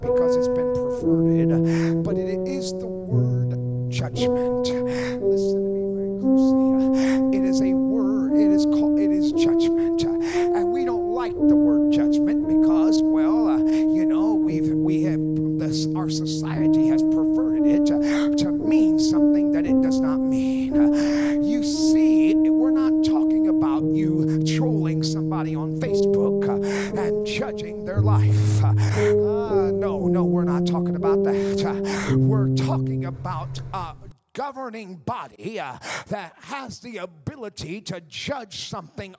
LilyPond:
\new Staff \with { instrumentName = "tuba" } { \time 4/4 \tempo 4 = 58 b4 e4 fis4 b,4 | b4 g4 c'2 | d'4 e'4 f'4 d'4 | dis'2 dis2 |
dis'4 d'4 dis'8 d'8 c'4 | d'4 dis'2 dis4~ | dis4 g4 gis4 gis,4 | gis8 g8 f4 g4 c4 | }